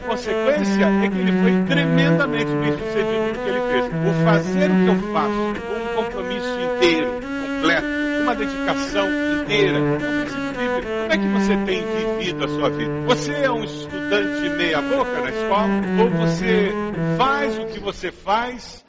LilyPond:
\new Staff \with { instrumentName = "cello" } { \time 4/4 \tempo 4 = 108 b8 a8 g4 fis4 e4 | d4 a4 b4 e4 | fis4 gis4 ais4 b4~ | b4 cis'4 d'4 cis'4 |
d'4 d4 d'8 cis'8 b8 a8 | g4 a4 d2~ | d4 d'4. cis'8 b8 a8 | g8 fis8 e8 fis8 gis8 e8 a4 | }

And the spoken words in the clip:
consequência é que ele foi tremendamente bem sucedido no que ele fez. O fazer o que eu faço com um compromisso inteiro, completo, com uma dedicação inteira, é um princípio bíblico. Como é que você tem vivido a sua vida? Você é um estudante meia-boca na escola? Ou você faz o que você faz